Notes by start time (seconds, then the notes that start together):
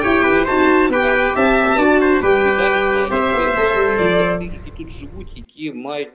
0.00 E4 G4 C#5 G5
0.23 B4
0.44 D#4 F#4 C5 A5
0.88 B3 G4 B4 G5
1.35 C4 E5 A5
1.76 D4 F#4 D5
2.01 C5
2.21 G3 G4 B4 G5
3.10 C4 C5 E5
3.33 B3
3.56 A3 A4
3.75 G3
3.97 F3 D5